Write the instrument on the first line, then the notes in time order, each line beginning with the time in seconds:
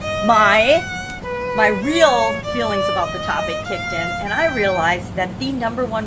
violin
0.00 D#5
0.30 E5
0.60 F#5
1.22 B4
1.82 C#5
2.43 D5
3.02 D#5
3.64 F5
4.26 G5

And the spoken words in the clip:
my my real feelings about the topic kicked in and I realized that the number one